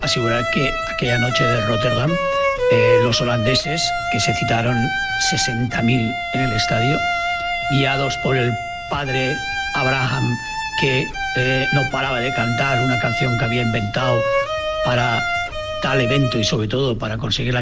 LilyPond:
\new Staff \with { instrumentName = "violin" } { \time 4/4 \tempo 4 = 116 e''2 fis''8 e''8 dis''4 | cis''4 b'4 dis''4 f''4~ | f''4 g''2 f''4~ | f''1~ |
f''4. g''2 a''8~ | a''4. g''4. f''4~ | f''2. cis''4 | dis''4 f''4 dis''2 | }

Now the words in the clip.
asegurar que aquella noche de Rotterdam, eh, los holandeses, que se citaron 60.000 en el estadio, guiados por el padre Abraham, que eh, no paraba de cantar una canción que había inventado para tal evento y sobre todo para conseguir la